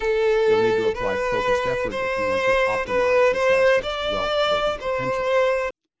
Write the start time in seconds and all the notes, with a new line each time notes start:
0.00 A4
0.94 B4
1.90 C5
2.86 B4
3.33 C5
3.83 D5
4.80 C5